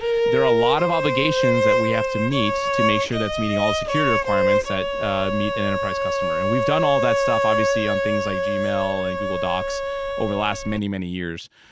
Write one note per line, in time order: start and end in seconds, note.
0.00 0.77 A#4
0.77 2.31 C5
2.31 3.08 C#5
3.12 3.87 D#5
3.87 4.25 C#5
4.25 4.63 C5
4.64 10.79 C#5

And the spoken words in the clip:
There are a lot of obligations that we have to meet to make sure that's meeting all the security requirements that uh, meet an enterprise customer. And we've done all that stuff obviously on things like Gmail and Google Docs over the last many, many years.